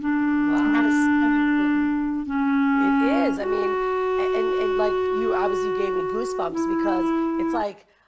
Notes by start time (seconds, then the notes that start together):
0.00 D4
2.25 C#4
3.40 F#4
6.51 E4